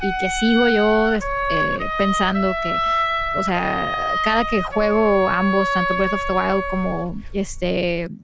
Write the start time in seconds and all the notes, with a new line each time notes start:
0.00 F#5
1.20 C#5
1.79 D#5
2.33 E5
3.52 D#5
4.71 C#5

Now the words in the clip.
y que sigo yo eh, pensando que, o sea, cada que juego ambos, tanto Breath of the Wild como este